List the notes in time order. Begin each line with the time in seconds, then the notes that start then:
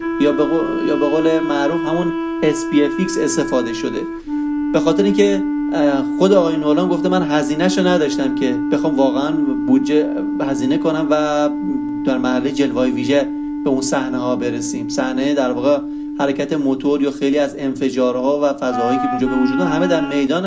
0.00 E4
4.23 D4
18.69 B3
19.22 C#4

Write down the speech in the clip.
یا به یا قول معروف همون SPFX استفاده شده. به خاطر اینکه خود آقای نولان گفته من هزینهش رو نداشتم که بخوام واقعا بودجه هزینه کنم و در محله جلوای ویژه به اون صحنه ها برسیم. صحنه در واقع حرکت موتور یا خیلی از انفجارها و فضاهایی که اونجا به وجود همه در میدان